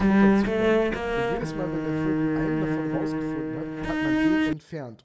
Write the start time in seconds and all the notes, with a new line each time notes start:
0.00 G3
0.45 A3
0.94 A#3
1.41 D#3
3.84 D#4